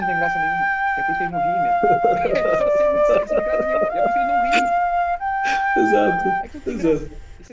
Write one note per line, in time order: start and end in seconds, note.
0.00 1.29 G5
1.31 2.28 F5
2.28 2.60 D#5
2.60 3.24 D5
3.26 3.89 D#5
3.89 5.18 F5
5.19 6.48 G5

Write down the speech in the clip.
não tem graça nenhuma. É por isso que eles não riem mesmo. são sempre muito sérios, isso não tem graça nenhuma. É por isso que eles não riem. Exato. É que não tem Exato. graça. Isso